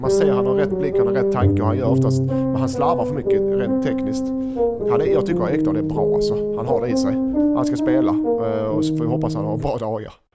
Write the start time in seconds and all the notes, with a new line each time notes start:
0.03 G3
0.69 F#3
0.92 G3
1.39 G2
1.84 C3
2.28 C4
2.73 B3
3.25 G3
3.65 C4
4.56 A#3
4.79 G#3
5.04 G3
5.29 F3
5.48 D#3
5.94 G#3
6.67 A#3
6.87 C4
7.33 D4
7.78 D#4
8.24 A#3
8.69 D#3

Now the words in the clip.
Man ser han har rätt blick, han har rätt tanke och han gör oftast, men han slarvar för mycket rent tekniskt. Han är, jag tycker Ekdal är bra alltså, han har det i sig. Han ska spela eh, och så får vi hoppas han har bra dagar.